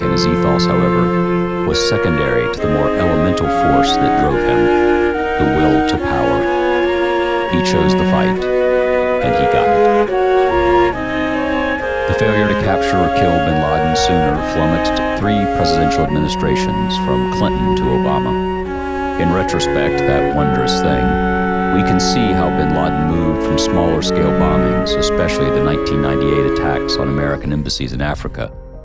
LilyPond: <<
  \new Staff \with { instrumentName = "flute" } { \time 4/4 \tempo 4 = 70 c''2 cis''4 dis''4 | f''8 fis''8 gis''4 fis''4 gis''4 | ais''4.~ ais''16 dis''4 f''4 fis''16~ | fis''16 ais''8 gis''2 f''4 fis''16~ |
fis''8. gis''4 f''4 ais''4~ ais''16~ | ais''4.~ ais''16 gis''4. fis''8.~ | fis''2. cis''4 | dis''2 cis''2 | }
  \new Staff \with { instrumentName = "clarinet" } { \time 4/4 a'2 ais'4 gis'4~ | gis'4 ais'2 cis''4~ | cis''4.~ cis''16 b'2 cis''16~ | cis''8. dis''8 cis''8 c''4 cis''4~ cis''16~ |
cis''8. dis''4 cis''2~ cis''16~ | cis''2~ cis''8. b'4 a'16~ | a'2. e'4 | a'4 gis'2. | }
  \new Staff \with { instrumentName = "viola" } { \time 4/4 f'2. dis'4 | cis'8 dis'8 f'4 dis'4 f'4~ | f'8. fis'2 gis'4 fis'16~ | fis'16 f'8 dis'4 gis'2 ais'16~ |
ais'8. dis'4 gis'4 fis'4~ fis'16~ | fis'2~ fis'8. f'4 cis'16~ | cis'1~ | cis'4. c'8 e'2 | }
  \new Staff \with { instrumentName = "cello" } { \time 4/4 f2 ais4 c'4 | cis'4 d'4 dis'4 cis'8 b8 | ais8. fis4 b4 ais8 gis8 ais16~ | ais8. c'4 ais8 gis8 cis'4 ais16~ |
ais8. c'4 cis'4 fis4~ fis16~ | fis4.~ fis16 cis'4 cis4 fis16~ | fis2. a4 | fis4 gis4 cis2 | }
>>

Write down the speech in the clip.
and his ethos, however, was secondary to the more elemental force that drove him the will to power. He chose the fight, and he got it. The failure to capture or kill bin Laden sooner flummoxed three presidential administrations from Clinton to Obama. In retrospect, that wondrous thing, we can see how bin Laden moved from smaller scale bombings, especially the 1998 attacks on American embassies in Africa,